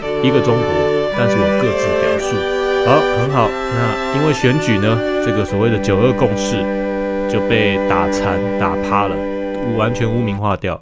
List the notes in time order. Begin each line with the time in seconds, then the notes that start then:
0.00 D3 F#4 A4 D5
1.10 G3 G4 B4
1.63 A3 C5
2.18 B3 D5 G5
3.29 C4 E5 A5
4.39 D4 F#4 D5
4.93 G5
5.47 G3 D4 B4